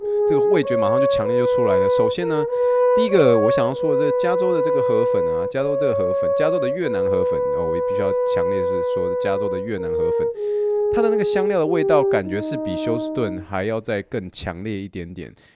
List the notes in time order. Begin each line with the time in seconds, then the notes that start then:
0.00 G#4
0.62 C#5
1.22 B4
2.17 A#4
2.48 B4
3.08 C#5
3.70 B4
5.56 C#5
6.81 B4
9.76 A#4
10.34 G#4
11.63 G4
12.22 D#4